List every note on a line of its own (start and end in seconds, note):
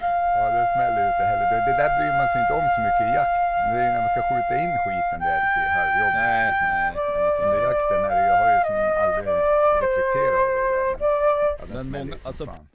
0.00 5.19 F5
5.19 6.92 G5
6.93 8.08 D5
8.08 8.63 F5
8.63 9.21 D#5
9.25 9.81 D5
9.81 10.96 C5
10.99 11.57 D5